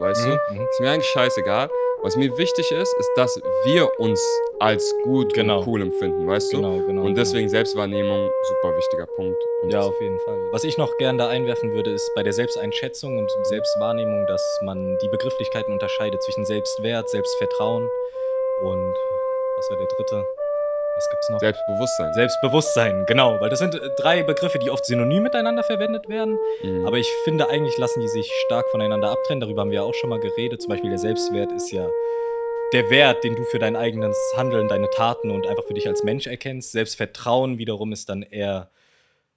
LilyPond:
\new Staff \with { instrumentName = "horn" } { \time 4/4 \tempo 4 = 53 d''8 c''4 b'16 a'16 b'4 c''8 ais'8 | gis'4 g'2 c''4 | ais'2.~ ais'8 c''8 | d''4 c''2 b'4 |
c''2 d''4 e''4 | d''4 cis''4 d''4 a'8 ais'8~ | ais'4 c''4 ais'4 f'4 | ais'2 c''4 ais'8 gis'8 | }